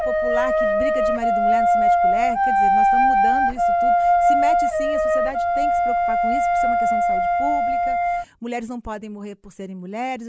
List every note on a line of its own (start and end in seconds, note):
0.00 1.18 D#5
1.19 2.34 F5
2.34 3.51 G5
3.56 4.71 F5
4.71 5.29 D#5
5.33 8.24 F5